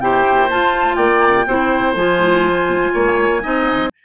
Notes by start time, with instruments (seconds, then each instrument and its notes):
0.00 bassoon E4, clarinet G4, oboe C5, flute G5
0.49 clarinet F4, bassoon F4, flute A5
0.95 bassoon A#3, oboe D5, flute G5
1.46 bassoon C4, clarinet E4, oboe C5
1.95 bassoon F3, clarinet F4, flute G#5
2.93 bassoon A#3, oboe C#5
3.41 bassoon C4, clarinet D#4, oboe D#5